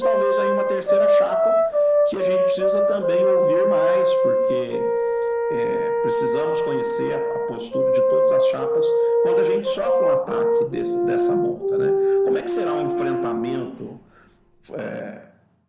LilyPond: \new Staff \with { instrumentName = "horn" } { \time 4/4 \tempo 4 = 140 c''2 d''4 e''4 | d''4 cis''4 d''4 c''4~ | c''2. ais'4~ | ais'1~ |
ais'2 c''2 | ais'2~ ais'8 c''16 d''16 c''4 | ais'4 f'2 g'4~ | g'4 f'2. | }